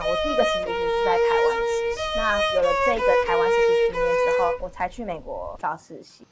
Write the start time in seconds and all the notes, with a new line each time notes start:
0.00 D#5
0.65 A#4
1.96 D#5
2.62 C#5
2.97 B4
3.25 A#4
3.93 B4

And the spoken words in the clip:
我第一个实习其实是在台湾的实习。那有了这个台湾实习经验之后，我才去美国找实习。